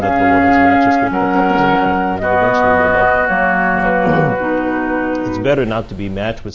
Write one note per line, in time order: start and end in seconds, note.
0.00 2.19 C#4
0.00 1.10 C#4
0.00 1.10 G#4
0.00 1.09 F5
1.10 2.19 F#3
1.10 2.21 A#4
1.10 2.18 F#5
2.18 3.29 B3
2.18 3.26 B3
2.18 5.49 F#4
2.18 3.27 D#5
3.26 4.37 F#3
3.26 4.35 A#3
3.26 3.82 C#5
3.83 5.47 B4
4.37 5.47 B2
4.37 5.48 D#4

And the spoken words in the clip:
that the Lord has matched us with, but that doesn't matter. I mean, eventually we'll love them, right? it's better not to be matched with